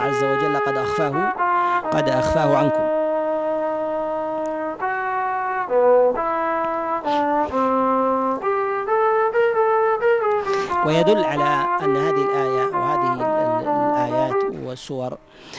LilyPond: \new Staff \with { instrumentName = "trombone" } { \time 4/4 \tempo 4 = 132 gis'2~ gis'8 fis'8 f'4 | dis'1~ | dis'2~ dis'8 fis'4.~ | fis'8 b4 e'2 d'8~ |
d'8 c'2 g'4 a'8~ | a'8 ais'8 a'4 ais'8 gis'8 g'8 f'8 | dis'4 f'4 g'2 | f'4 dis'4 d'4 dis'8 g'8 | }